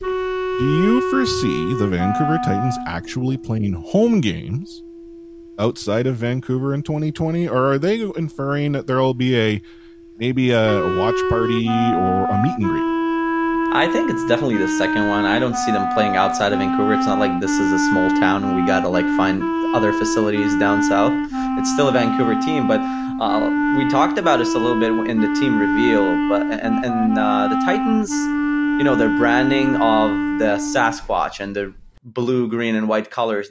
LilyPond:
\new Staff \with { instrumentName = "clarinet" } { \time 4/4 \tempo 4 = 62 fis'2 b4 e'4~ | e'1~ | e'2. fis'4 | b4 e'2 dis'4 |
b4 c'4 d'4 c'8 d'8 | e'4 d'4 c'2 | d'4 e'4 d'4. c'16 b16 | c'4 d'2. | }